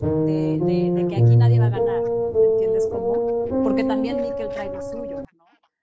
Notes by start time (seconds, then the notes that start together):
0.01 D#3
0.59 F3
1.16 A#2
1.75 A#3
2.32 A3
2.91 A#3
3.50 C4
4.08 C#4